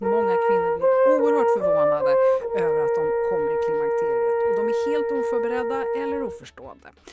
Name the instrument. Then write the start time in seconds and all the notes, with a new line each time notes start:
horn
0.01 A#4
0.80 C5
1.19 A#4
1.60 D5
2.00 C5
2.41 A#4